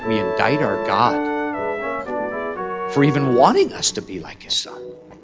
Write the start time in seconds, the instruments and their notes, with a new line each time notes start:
0.00 tuba A3, trombone E4, horn C#5, trumpet A5
1.02 trombone D4, tuba D4, horn A4, trumpet F#5
1.53 tuba G#3, horn B4, trumpet E5
1.80 tuba A#3, trombone C#4, horn C#5
2.05 tuba B3, trombone D4, horn F#4, trumpet D5
2.30 trombone E4, horn G#4
2.55 tuba F#3, trombone F#4, horn A#4, trumpet C#5